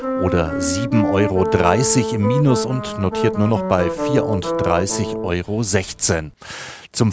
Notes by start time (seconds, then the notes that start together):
0.00 C4
0.45 C#4
0.89 D4
1.33 A3
2.20 B3
2.46 A3
2.66 G#3
3.10 A3
3.32 G#3
3.53 F#3
3.76 E3
3.95 D3
4.41 E3
4.87 A2